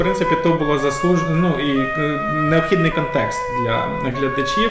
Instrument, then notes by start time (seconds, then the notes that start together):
flute
0.01 B4
0.59 C#5
1.75 D#5
2.91 B4
4.13 C#5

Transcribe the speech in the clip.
принципі, то було заслужено. Ну і е, необхідний контекст для глядачів,